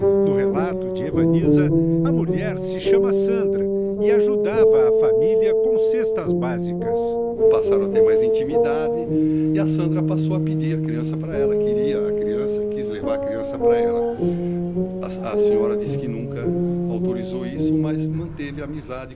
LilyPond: \new Staff \with { instrumentName = "tuba" } { \time 4/4 \tempo 4 = 106 g4 fis4 e8 d8 e4 | fis4 g2 gis4 | a2. f4 | ais4 a8 g8 a4 ais4 |
dis1 | gis2. cis'4 | ais4 f4 fis4 gis4 | cis4 f4 fis4 dis4 | }